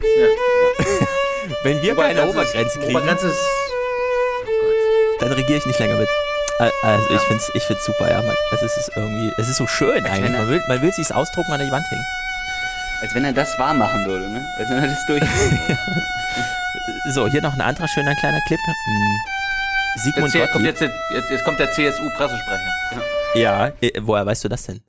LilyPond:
\new Staff \with { instrumentName = "violin" } { \time 4/4 \tempo 4 = 81 a'8 b'8 cis''4 d''2 | cis''4 b'4 a'4 d''4~ | d''4 cis''4 d''2 | e''2. fis''4~ |
fis''2 e''4 fis''4~ | fis''1 | gis''4 a''4 g''4 fis''4 | e''2 fis''4 d''4 | }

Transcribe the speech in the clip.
Ja. ja. Wenn wir keine Obergrenze ist- Obergrenze kriegen, Obergrenze ist, oh Gott. dann regiere ich nicht länger mit. Al- Also ich find's, ich find's super, ja. Man, also es ist irgendwie, es ist so schön eigentlich. Man will, man will sich's ausdrucken an die Wand hängen. Als wenn er das wahr machen würde, ne? Als wenn er das durch. So, hier noch ein anderer schöner kleiner Clip. Hm. Sigmund Jetzt, hier kommt Gottlieb. jetzt, jetzt, jetzt kommt der CSU-Pressesprecher. Ja. Ja, äh, woher weißt du das denn?